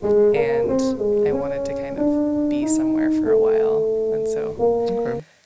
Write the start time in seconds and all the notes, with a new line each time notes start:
0.02 G#3
0.35 A#3
0.68 C4
0.98 G#3
1.31 C#4
1.97 D4
2.62 D#4
3.24 A3
4.58 A#3